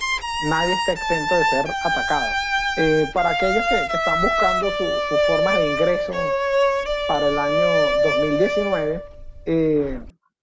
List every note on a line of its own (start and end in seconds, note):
0.00 0.19 C6
0.21 0.95 A#5
0.95 1.65 A5
1.65 3.13 G5
3.16 3.88 F5
3.88 4.62 E5
4.62 6.10 D5
6.12 6.85 C#5
6.85 9.07 D5